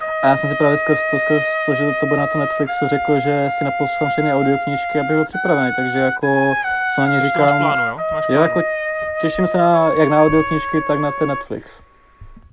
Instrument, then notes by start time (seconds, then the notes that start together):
trumpet
0.00 D#5
2.66 F5
5.32 F#5
6.21 G#5
6.64 F#5
7.06 F5
7.97 D#5
9.72 C#5